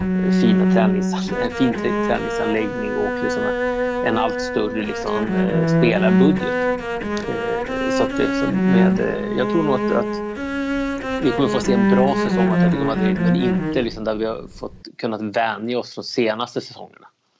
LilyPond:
\new Staff \with { instrumentName = "cello" } { \time 4/4 \tempo 4 = 139 fis2. b8 ais8 | gis4 ais4 b2~ | b2.~ b16 ais8 gis16~ | gis16 fis8 e4 fis4 b4 ais16~ |
ais16 gis8 ais4 c'4 cis'4 fis16~ | fis8. gis2.~ gis16 | cis'4. c'8 ais8 gis8 g4 | gis8 fis8 f8 cis8 fis8 f8 fis8 dis8 | }